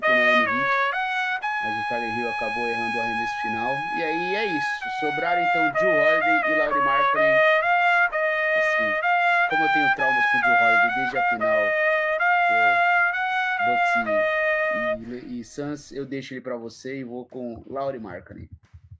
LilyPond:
\new Staff \with { instrumentName = "trumpet" } { \time 4/4 \tempo 4 = 128 dis''4 cis''4 fis''4 gis''4~ | gis''1~ | gis''2~ gis''16 fis''4 f''8.~ | f''16 dis''4 f''8 dis''8 cis''4 dis''8.~ |
dis''16 f''4 dis''2 f''8.~ | f''16 g''4 gis''4 f''4 fis''8 f''16~ | f''16 dis''4.~ dis''16 f''2 | fis''4 f''4 dis''2 | }